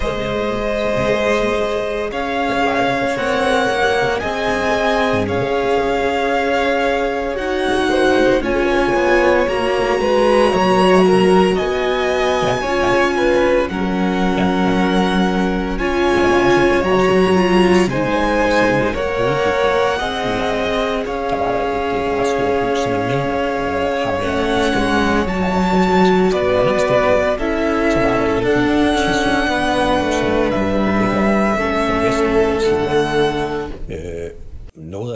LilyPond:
<<
  \new Staff \with { instrumentName = "violin" } { \time 4/4 \tempo 4 = 57 dis''2 f''4 fis''4 | gis''4 f''2 fis''4 | gis''4 ais''2 gis''4~ | gis''4 fis''2 gis''4 |
ais''4 gis''4 fis''2 | f''2. fis''4 | a''4 d''4 e''4 fis''4~ | fis''4 e''2 fis''4 | }
  \new Staff \with { instrumentName = "violin" } { \time 4/4 c''2 cis''2 | dis''4 cis''2~ cis''8 c''8 | cis''4. b'8 cis''8 ais'8 dis''4 | cis''8 b'8 ais'2 cis''4~ |
cis''4 c''4 cis''4 dis''4 | cis''1~ | cis''4 b'4 a'2 | b'2 a'2 | }
  \new Staff \with { instrumentName = "viola" } { \time 4/4 gis'2. ais'4 | gis'2. fis'4 | f'4 fis'2. | f'4 cis'2 f'4 |
fis'8 f'8 dis'4 ais'4 gis'4~ | gis'2. cis'4 | fis'2 e'4 d'4~ | d'2 cis'4 a4 | }
  \new Staff \with { instrumentName = "cello" } { \time 4/4 gis2 cis'4 c'8 ais8 | c'4 cis'2 dis'4 | cis'8 b8 ais8 gis8 fis4 b4 | cis'4 fis2 cis'4 |
fis4 gis4 ais4 c'4 | cis'2. a8 gis8 | fis4 b4 cis'4 d'8 cis'8 | b8 a8 g4 a4 d4 | }
>>